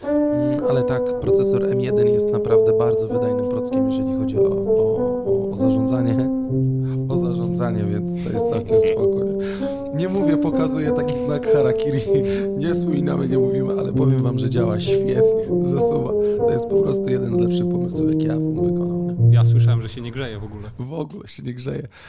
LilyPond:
\new Staff \with { instrumentName = "tuba" } { \time 4/4 \tempo 4 = 97 d'4 b4 g4 gis4 | a4 b4 c'4 g8 a8 | b8 g8 c'4. c4 f8~ | f4. ais8 a8 g4 cis'8~ |
cis'8 d'8 c'8 b4 a4 g8~ | g8 f4 g4 c4 f8 | g8 a8 f8 ais8 gis8 ais8 g4 | f4 dis4 f4 ais,4 | }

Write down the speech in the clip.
Mm, Ale tak, procesor M1 jest naprawdę bardzo wydajnym prockiem, jeżeli chodzi o, o, o, o zarządzanie. O zarządzanie, więc to jest całkiem spoko. Nie? nie mówię, pokazuję taki znak harakiri. Nie wspominamy, nie mówimy, ale powiem wam, że działa świetnie, zasuwa. To jest po prostu jeden z lepszych pomysłów, jaki Apple wykonał. Nie? Ja słyszałem, że się nie grzeje w ogóle. W ogóle się nie grzeje.